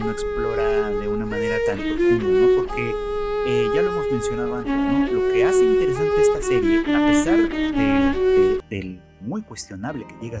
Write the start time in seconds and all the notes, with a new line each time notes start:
0.00 G#4
1.31 A#4
1.78 D#4
1.97 F4
2.21 F#4
2.68 G#4
4.65 C#4
5.07 F#4
5.95 G#4
6.42 F#4
6.62 E4
6.85 D4
7.26 E4
7.51 D#4
7.73 C#4
8.13 F#4